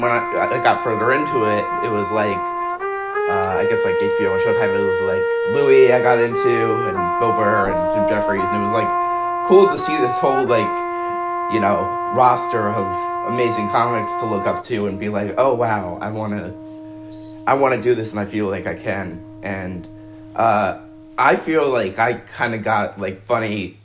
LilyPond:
\new Staff \with { instrumentName = "trombone" } { \time 4/4 \tempo 4 = 86 f'1 | g'8 gis'8 ais'2.~ | ais'4 g'4 f'4 dis'4 | f'2 fis'4 f'4~ |
f'1~ | f'4 dis'2.~ | dis'1~ | dis'1 | }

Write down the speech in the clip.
when I, I got further into it, it was like uh, I guess like HBO and Showtime. It was like Louis I got into, and Bill Burr and Jim Jeffries, and it was like cool to see this whole like you know roster of amazing comics to look up to and be like, oh wow, I want to, I want to do this, and I feel like I can, and uh, I feel like I kind of got like funny